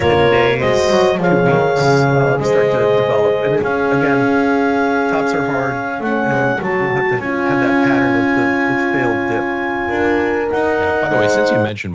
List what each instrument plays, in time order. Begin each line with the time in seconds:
0.00 double bass A#3, horn F4 A#4, clarinet C#5
0.57 double bass G#3, horn F#4 C5, clarinet D#5
0.90 double bass F#3
1.17 double bass F3, horn G#4 C#5, clarinet F5
1.49 double bass D#3
1.80 double bass C#3
2.39 double bass G#3, horn C5, clarinet D#5
3.61 double bass C#4, horn C#5, clarinet F5
6.00 double bass A3, horn C#4, clarinet F#5
6.29 double bass G#3
6.61 double bass F#3, horn F#4, clarinet A5
7.18 double bass C#4, horn F4, clarinet G#5
9.88 double bass D4, horn A#4
10.48 horn D#4, double bass D#4, clarinet F#5
11.09 double bass G#3, horn C5